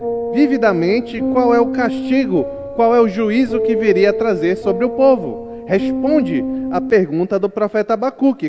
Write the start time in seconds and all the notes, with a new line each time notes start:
0.00 A#3
1.17 C4
2.31 C#4
3.48 A3
4.62 A#3
5.78 C4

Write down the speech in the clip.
vividamente qual é o castigo, qual é o juízo que viria a trazer sobre o povo. Responde a pergunta do profeta Abacuque.